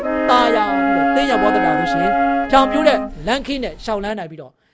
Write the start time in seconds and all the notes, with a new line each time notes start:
0.00 C4 D#4 G#4 D#5
0.62 C#4 F5
1.25 C4 D#4 F#5
1.85 C#4 F5
2.48 G#3 C4 D#5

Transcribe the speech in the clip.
ตาရပြီးတော့တင်းရဲ့ဘဝတက်တာဆိုရှင်ဖြောင်ပြိုးတဲ့လမ်းခင်းနဲ့ရှောင်လန်းနိုင်ပြီးတော့